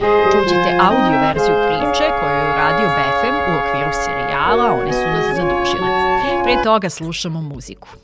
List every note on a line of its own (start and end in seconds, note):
0.00 0.21 G#3
0.00 0.43 G#4
0.00 0.89 C5
0.00 0.41 D#5
0.24 0.45 G3
0.44 0.88 F3
0.44 0.88 F4
0.44 0.89 G#5
0.88 1.33 C4
0.88 1.33 D#4
0.88 1.11 D#5
0.88 1.34 G5
1.11 1.34 E5
1.33 1.77 G#3
1.33 4.45 G#4
1.33 1.78 C5
1.33 4.43 F5
1.78 4.46 C#4
1.78 4.89 C#5
4.43 4.89 A#3
4.43 5.35 F#4
4.43 4.86 F#5
4.86 5.11 B3
4.86 5.34 D#5
4.86 5.75 G#5
5.11 5.31 G#3
5.31 5.76 C#4
5.31 5.77 F4
5.31 6.44 C#5
5.77 6.22 F#3
5.77 6.22 F#4
5.77 6.23 A5
6.22 6.64 C#4
6.22 6.64 F4
6.22 6.64 G#5
6.44 6.64 B4